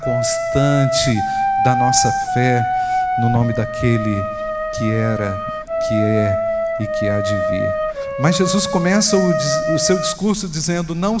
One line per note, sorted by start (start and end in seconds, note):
0.00 1.13 E5
1.14 2.25 G5
2.25 3.38 F#5
3.39 5.65 D#5
5.66 6.79 E5
6.79 7.92 D#5
7.93 9.05 C#5
9.05 10.18 D#5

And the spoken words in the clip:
constante da nossa fé no nome daquele que era, que é e que há de vir. Mas Jesus começa o, o seu discurso dizendo: Não